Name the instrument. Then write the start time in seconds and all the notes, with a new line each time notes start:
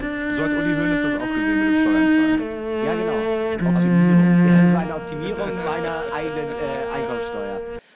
cello
0.00 D4
1.19 D#4
2.38 A3
3.59 F3
4.81 A#3